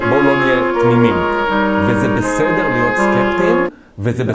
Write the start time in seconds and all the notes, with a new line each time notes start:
0.00 C#4 F4 G#4 C#5
0.38 C4
0.73 A#3 A#4
1.08 G#3
1.46 G3 D#4
2.20 G#3 G#4 C5
2.95 G3 F4
3.30 F3 C#5